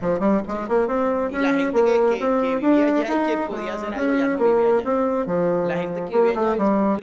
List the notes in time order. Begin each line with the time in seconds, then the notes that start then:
0.01 F3
0.19 G3
0.47 G#3
0.68 A#3
0.87 C4
1.31 C#4
1.72 A#3
2.20 C4
2.61 D4
3.07 D#4
3.50 G#3
3.94 C#4
4.38 A#3
4.84 C4
5.26 F3
6.11 A#3
6.34 A3
6.57 G3